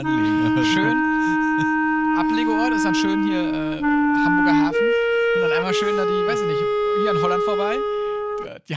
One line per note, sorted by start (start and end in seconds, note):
0.00 3.75 D#4
3.79 4.70 D4
4.70 5.64 A#4
5.65 8.46 G#4